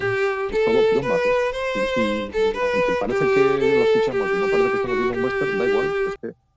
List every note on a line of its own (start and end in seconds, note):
0.00 0.49 G4
0.52 1.01 A4
1.01 1.52 B4
1.52 2.29 C5
2.32 2.53 A4
2.53 3.05 B4
3.09 3.59 G4
3.59 4.10 A4
4.11 4.87 G4
4.87 5.13 F#4
5.13 6.16 G4